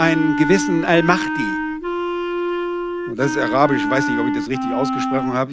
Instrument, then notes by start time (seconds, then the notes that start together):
clarinet
0.00 D4
0.91 D#4
1.80 F4
3.15 D#4
3.58 D4
4.50 C4